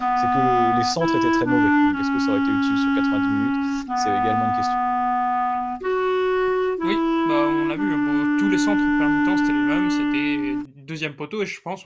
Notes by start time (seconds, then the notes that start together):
0.00 B3
0.98 E4
1.45 D4
1.92 C#4
3.87 B3
5.80 F#4
6.77 E4
7.74 D4